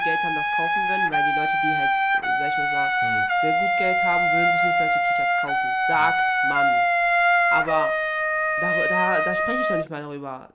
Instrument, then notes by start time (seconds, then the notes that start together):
trumpet
0.00 G#5
1.12 G5
2.22 F#5
3.28 F5
5.47 F#5
6.55 F5
7.67 D#5